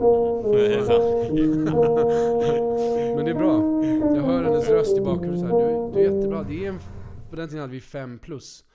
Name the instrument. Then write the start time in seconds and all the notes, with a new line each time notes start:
tuba
0.00 A#3
0.42 G#3
0.86 A#3
1.28 D#3
1.72 A#3
3.34 D#4
4.00 D4
4.21 C4
4.43 A#3
4.65 A3
4.85 G3
5.07 F3
5.49 A#3
5.94 G3